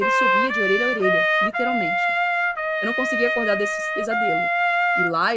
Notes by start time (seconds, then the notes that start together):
0.00 C5
0.48 D5
1.00 D#5
1.53 F5
2.55 D#5
4.10 F5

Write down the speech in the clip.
ele sorria de orelha a orelha, literalmente. Eu não conseguia acordar desse pesadelo. E lá